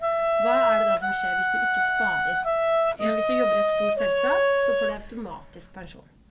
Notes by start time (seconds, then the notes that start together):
0.00 E5
1.00 F#5
2.44 E5
2.98 D#5
3.96 C#5